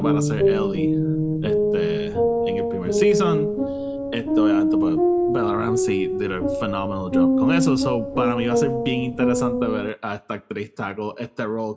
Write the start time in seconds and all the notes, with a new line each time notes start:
0.00 D3
0.39 G3
0.73 D#3
1.43 G#3
2.14 A#3
2.87 G#3
3.56 C#4
4.26 D#4
4.96 F4
5.66 F#4
6.40 C#4
7.11 C4
7.79 C#4
8.15 B3
8.49 A#3
9.19 B3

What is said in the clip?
para ser Ellie este, en el primer season. Esto, obviamente, pues Bella Ramsey did a phenomenal job con eso. So, para mí va a ser bien interesante ver a esta actriz tackle este rol